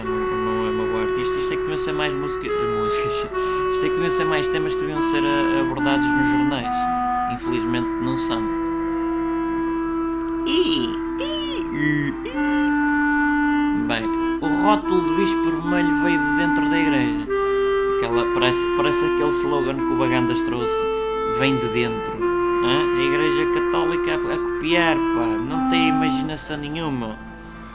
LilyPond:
\new Staff \with { instrumentName = "clarinet" } { \time 4/4 \tempo 4 = 73 fis'2. gis'4 | fis'2 e'4 d'4 | b4 e'2.~ | e'2. d'4~ |
d'4 e'8 d'8 e'4 d'4~ | d'4 g'4 f'2 | e'4 a'2 f'4~ | f'2 e'4 c'4 | }